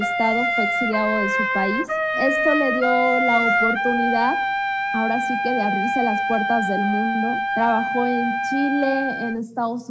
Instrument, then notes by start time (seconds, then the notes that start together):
trumpet
0.00 F5
0.92 C5
1.88 D#5
2.81 F5
3.75 G5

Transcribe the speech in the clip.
Estado, fue exiliado de su país. Esto le dio la oportunidad ahora sí que de abrirse las puertas del mundo. Trabajó en Chile, en Estados